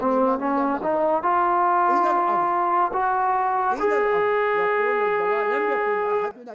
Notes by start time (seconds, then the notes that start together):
0.00 C4
0.38 C#4
0.83 D#4
1.22 F4
2.93 F#4
3.79 G#4